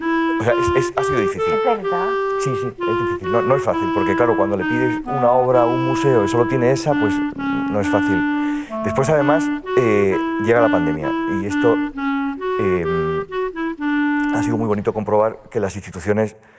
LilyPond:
\new Staff \with { instrumentName = "clarinet" } { \time 4/4 \tempo 4 = 131 e'4 f'4 g'4 a'4 | g'2 f'4 fis'4 | e'2 dis'4 b4 | e'2. d'4 |
cis'4 d'2 a4 | d'4 fis'4 e'4 d'4 | e'4 d'4 cis'4 fis'4 | g'4 fis'8 e'8 d'2 | }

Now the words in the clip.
O sea, es, ha sido difícil. Es verdad. Sí, sí, es difícil. No, no, es fácil, porque claro, cuando le pides una obra a un museo y solo tiene esa, pues no es fácil. Después, además, eh, llega la pandemia y esto eh, ha sido muy bonito comprobar que las instituciones